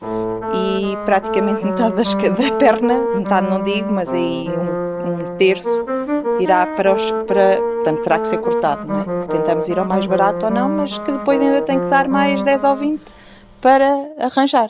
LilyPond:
\new Staff \with { instrumentName = "bassoon" } { \time 4/4 \tempo 4 = 149 a,4 a4 gis4 a4 | fis4 g4 a4 ais4 | g2 c4 f4~ | f2 ais8 c'8 d'8 ais8 |
dis'4 a4 ais2 | a4 ais8 gis8 g8 f8 dis4 | gis8 g8 f4 g4 gis4 | dis4 f4 g4 gis4 | }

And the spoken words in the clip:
e praticamente metade das, da perna, metade não digo, mas aí um, um terço irá para os. Para, portanto, terá que ser cortado, não é? Tentamos ir ao mais barato ou não, mas que depois ainda tem que dar mais 10 ou 20 para arranjar.